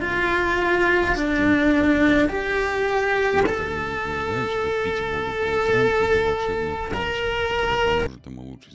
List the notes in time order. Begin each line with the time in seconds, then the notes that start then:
0.00 F4
1.15 D4
2.28 G4
3.46 A4
6.93 A#4